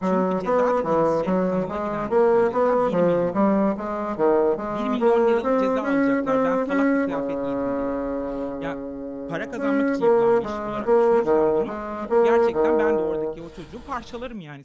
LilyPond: \new Staff \with { instrumentName = "bassoon" } { \time 4/4 \tempo 4 = 144 fis4 b4 e4 fis4 | gis4 ais4 b4 f4 | g4 gis4 dis4 gis4 | ais4 c'4 cis'4 c'4 |
cis'4 cis2.~ | cis2. cis'4 | ais4 gis4 ais4 dis4 | gis4 ais4 dis2 | }